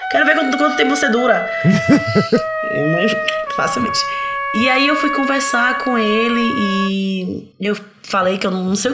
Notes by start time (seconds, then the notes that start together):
0.00 F#5
1.15 E5
2.32 D#5
3.46 C#5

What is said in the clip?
Quero ver quanto, quanto tempo você dura. é, mas facilmente. E aí eu fui conversar com ele e eu falei que eu não sei o